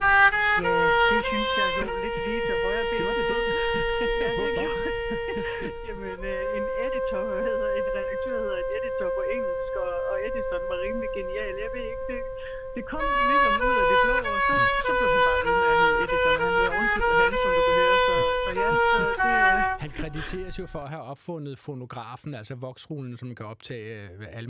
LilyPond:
\new Staff \with { instrumentName = "oboe" } { \time 4/4 \tempo 4 = 97 g'8 gis'8 ais'4 c''4 ais'4~ | ais'1~ | ais'2 c''2~ | c''1~ |
c''1~ | c''4 cis''4 b'4 cis''4 | b'4 ais'4 b'8 ais'8 gis'8 ais'8 | b'2 ais'4 fis'4 | }